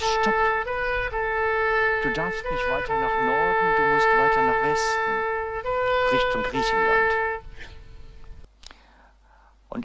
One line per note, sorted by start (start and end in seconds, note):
0.00 0.66 A4
0.66 1.10 B4
1.12 2.44 A4
2.44 2.88 B4
2.88 5.64 A4
5.64 6.53 B4
6.53 7.42 A4